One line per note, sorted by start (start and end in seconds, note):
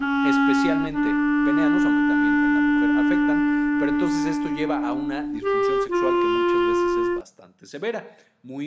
0.00 0.89 C#4
0.91 5.42 D4
5.42 5.87 G4
5.89 7.21 F4